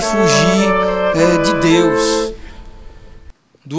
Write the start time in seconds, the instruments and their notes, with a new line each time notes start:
0.00 bassoon A3, clarinet A4, oboe C#5, flute E5
0.29 bassoon G3
0.56 bassoon F#3, oboe D5, flute D5
0.86 oboe C5
1.12 bassoon G#3, clarinet E4, oboe B4
1.70 bassoon A3, oboe A4, flute C5